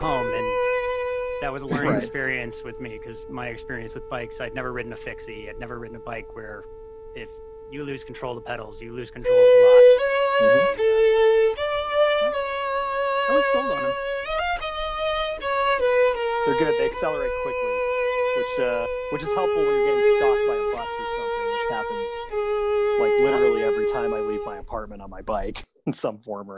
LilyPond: \new Staff \with { instrumentName = "violin" } { \time 4/4 \tempo 4 = 78 b'2 a'2~ | a'1~ | a'1 | b'4 cis''4 a'4 d''4 |
cis''2~ cis''8 dis''16 f''16 dis''4 | cis''8 b'8 ais'4 b'2~ | b'4 gis'2 ais'4~ | ais'4 gis'2. | }